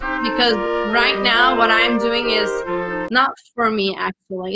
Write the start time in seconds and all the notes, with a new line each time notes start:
0.00 C4 D#4 G4 C5
0.23 A4
0.44 A#3 F4 A#4 D5
0.86 A3 G4 D#5
1.13 G3
1.32 A3 F4 C5 F5
1.55 D#5
1.76 A#3 D5
1.98 G4 A#4
2.11 G#4
2.21 D#3 G4 C5
2.63 F3 F4 A4
2.86 D#4